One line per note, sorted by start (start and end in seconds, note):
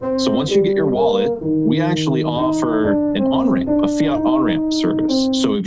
0.01 0.49 C4
0.49 0.95 G3
0.95 1.40 A#3
1.40 2.35 D#3
2.36 2.83 D#4
2.84 3.17 D4
3.17 3.65 C4
3.66 4.14 D4
4.14 5.08 D#4
5.08 5.55 C4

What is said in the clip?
So once you get your wallet, we actually offer an on ramp, a fiat on ramp service. So if